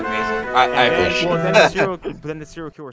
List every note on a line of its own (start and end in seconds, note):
0.00 0.42 A3
0.00 0.43 A4
0.00 0.42 C5
0.00 0.44 F#5
0.42 1.28 B3
0.42 1.28 F#4
0.42 1.69 B4
0.42 1.28 D#5
1.28 1.71 E3
1.28 1.73 G4
1.28 1.71 E5